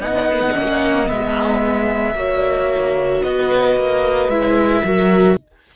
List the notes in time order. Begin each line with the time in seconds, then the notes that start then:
0.00 B3 D#4 D#5 F#5
0.53 A#3 C#4
1.06 G#3 B3 E5
2.14 A#3 F#4 C#5
3.22 B3 B4 D#5
3.76 A#3
4.28 G#3 E4 E5
4.83 F#3 F#4 A#4